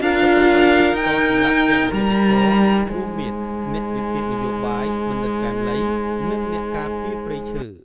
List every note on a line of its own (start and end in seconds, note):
0.00 0.92 D4
0.00 0.96 F4
0.00 2.88 A#4
0.00 0.96 F5
0.92 1.88 D#4
0.92 7.62 D#4
0.92 1.91 G5
1.91 2.87 G3
1.91 2.87 A#5
2.87 7.62 G#3
2.87 7.62 C5
2.87 7.62 G#5